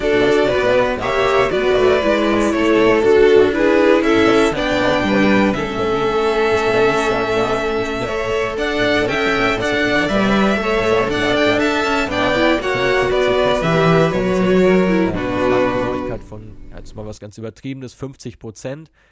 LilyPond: <<
  \new Staff \with { instrumentName = "violin" } { \time 4/4 \tempo 4 = 119 d''2 e''4 d''4~ | d''4 cis''4 a'4 b'4 | e''4 g''2 e''4~ | e''1~ |
e''4 fis''4 g''4 fis''4 | e''2 fis''8 g''8 a''4 | g''4 fis''4 d''4 e''4 | cis''2 b'2 | }
  \new Staff \with { instrumentName = "violin" } { \time 4/4 a'4 b'4 cis''4 b'4~ | b'4 a'2 gis'4 | a'4 d''4 b'4 a'4~ | a'1 |
cis''4 d''4 e''4 d''4~ | d''4 cis''4 d''4 e''4 | d''4 cis''4 b'2~ | b'4 ais'4 fis'2 | }
  \new Staff \with { instrumentName = "viola" } { \time 4/4 fis'2 g'4 fis'4 | e'2 fis'4 e'4~ | e'4 d'2 cis'4~ | cis'1 |
a'1 | b'4 a'2. | d'8 e'8 fis'2 g'4 | fis'4. e'8 d'2 | }
  \new Staff \with { instrumentName = "cello" } { \time 4/4 d'4 b4 ais4 b8 a8 | gis4 a4 d'2 | cis'4 b4 g4 a4~ | a1~ |
a4 d'4 cis'4 d'4 | g4 a4 d'4. cis'8 | b4 ais4 b4 e4 | fis2 b,2 | }
>>